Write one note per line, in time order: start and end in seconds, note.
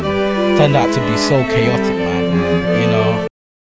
0.00 0.68 G3
0.00 0.33 G4
0.00 1.34 B4
0.00 0.68 D5
0.35 0.68 F4
0.69 1.34 G#3
0.69 0.99 E4
0.69 1.98 E5
0.99 1.32 D4
1.34 1.63 A3
1.34 2.64 C4
1.34 2.31 A4
1.63 1.95 G3
1.95 3.25 F3
1.95 3.28 D5
2.31 2.64 G#4
2.66 2.94 B3
2.66 3.28 A4
2.94 3.27 A3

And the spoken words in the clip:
Mm. Turned out to be so chaotic, man. Mm. You know.